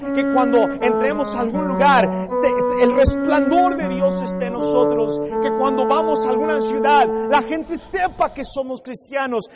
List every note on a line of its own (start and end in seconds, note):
0.00 0.76 C#4
0.79 1.08 A3
1.08 1.46 G#3
1.52 2.28 F#3
2.28 3.03 B3
3.03 3.79 C#4
3.79 4.55 F#3
4.55 5.29 D3
5.29 7.56 A3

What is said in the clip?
Que cuando entremos a algún lugar, el resplandor de Dios esté en nosotros. Que cuando vamos a alguna ciudad, la gente sepa que somos cristianos.